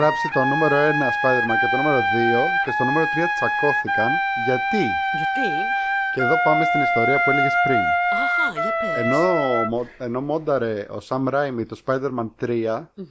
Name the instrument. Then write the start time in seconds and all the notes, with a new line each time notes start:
trumpet
0.00 A#5
0.31 G#5
1.48 G5
2.66 G#5
3.86 G5
6.18 F5
8.55 E5